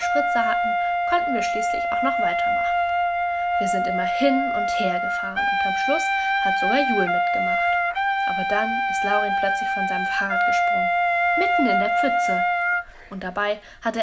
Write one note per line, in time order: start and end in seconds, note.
0.00 5.35 F5
5.35 7.06 G5
7.06 7.92 F5
7.94 10.29 G5
10.29 12.86 F5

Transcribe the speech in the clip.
Spritzer hatten, konnten wir schließlich auch noch weitermachen. Wir sind immer hin und her gefahren und am Schluss hat sogar Jul mitgemacht. Aber dann ist Laurin plötzlich von seinem Fahrrad gesprungen, mitten in der Pfütze. Und dabei hatte